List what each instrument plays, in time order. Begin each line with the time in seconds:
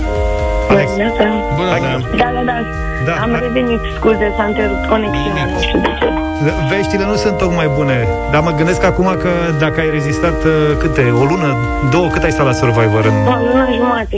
0.00 tuba G#3, trombone D#4, horn C5, trumpet F5
0.99 tuba A#3, trombone D4, horn A#4
2.02 tuba D#3, trombone G4, trumpet D#5
4.01 tuba A#3, trombone D4, trumpet F5
4.52 tuba C4, trombone D#4
5.01 tuba D4, trombone F4, trumpet G#5
5.49 tuba A#3, trombone D4
6.01 tuba D#4, trombone D#4, trumpet G5
7.02 tuba G#3, horn C5, trumpet F5
8.00 tuba A#3, trombone D4, horn A#4
9.01 tuba D#3, trombone G4, trumpet D#5
10.02 tuba D#4
11.01 tuba D4, trombone F4, trumpet F5
12.02 tuba D#4, trombone D#4, trumpet G5
13.01 tuba C4, horn C5, trumpet A5